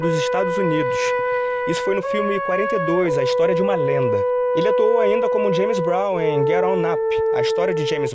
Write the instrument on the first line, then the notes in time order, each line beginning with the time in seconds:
horn
0.00 B4
2.02 C#5
3.06 B4
6.12 A4